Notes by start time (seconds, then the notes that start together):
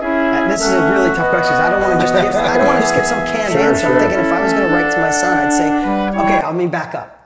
0.00 C#4 E4 G#4 E5
0.57 A3 C#4 F#4
1.14 B3 D#5
1.76 B2
2.33 E3 G#4 E5
3.48 A3 C#4 A4
3.79 B3 D4
4.11 C#4 E4
4.37 A3 C#4
4.66 D4 F#5
5.82 G3 B4
6.12 E4 C#5 G5